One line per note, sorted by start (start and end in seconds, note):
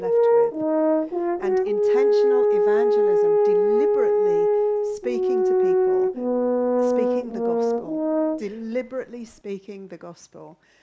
0.00 0.51 A#4
0.51 1.07 D#4
1.11 1.39 F4
1.40 1.65 F#4
1.65 5.02 G#4
5.03 6.14 F#4
6.14 7.26 B3
7.27 7.84 A#3
7.85 8.41 D#4